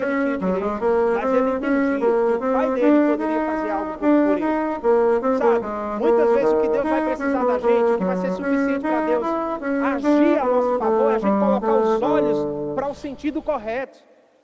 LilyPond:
\new Staff \with { instrumentName = "bassoon" } { \time 4/4 \tempo 4 = 150 cis'4 fis8 gis8 ais4 c'4 | cis'4 ais4 c'4 d'4 | dis'2 d'4 dis'4 | ais4 c'8 ais8 gis4 ais4 |
dis4 dis'4 cis'8 b8 ais4 | fis4 cis'4 dis'4 e'4 | cis'4 d'4 b4 a4 | g4 a4 d2 | }